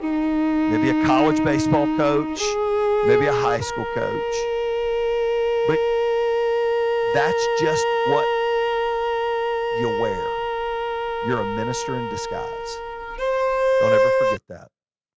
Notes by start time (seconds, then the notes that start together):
0.00 D#4
2.38 G#4
3.59 A#4
13.18 C5